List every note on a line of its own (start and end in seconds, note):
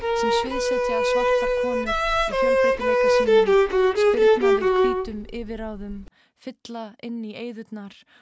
0.00 0.46 A#4
0.50 1.86 B4
1.86 2.31 E5
2.31 2.77 C5
2.80 3.26 B4
3.26 3.46 A4
3.46 3.69 G4
3.71 3.94 F#4
3.95 4.17 G#4
4.17 4.40 A4
4.40 4.61 G4
4.61 5.07 F#4